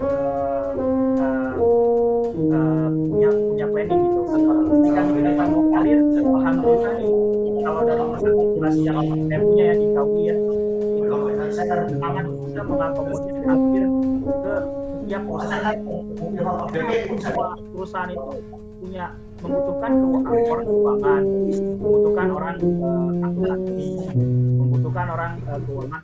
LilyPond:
\new Staff \with { instrumentName = "tuba" } { \time 4/4 \tempo 4 = 77 cis'4 c'4 ais4 dis4 | gis4 f'8 dis'8 d'4 dis'8 d'8 | c'8 ais8 gis4 ais8 gis8 dis4 | gis2.~ gis16 cis8.~ |
cis16 cis'4 c'4 cis'4 gis8.~ | gis1~ | gis4 cis'8 c'8 ais8 gis8 g4 | gis8 fis8 f4 fis4 b,4 | }